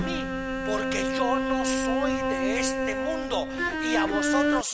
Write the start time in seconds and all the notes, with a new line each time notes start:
0.00 C4
3.58 F4
3.70 D#4
4.10 D4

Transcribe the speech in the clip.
mí porque yo no soy de este mundo y a vosotros